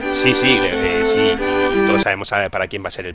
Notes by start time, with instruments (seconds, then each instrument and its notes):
0.00 cello B3, viola D4, violin G4 G5
0.68 cello A3, viola C4, violin A4 F#5
1.37 cello B3, viola D4, violin G4 G5
1.72 cello G3, viola E4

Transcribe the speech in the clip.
Sí, sí, le- eh, sí, y todos sabemos ah, para quién va a ser el